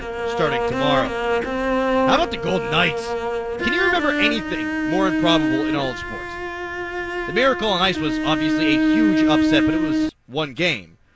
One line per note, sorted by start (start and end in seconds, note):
0.00 0.72 A#3
0.72 1.05 C4
1.05 1.41 A#3
1.44 2.17 C4
2.18 3.59 A#3
3.59 3.95 F4
3.97 4.33 D4
4.33 5.78 D#4
5.81 7.94 F4
7.94 10.09 D#4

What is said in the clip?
starting tomorrow. How about the Golden Knights? Can you remember anything more improbable in all of sports? The Miracle on Ice was obviously a huge upset, but it was one game.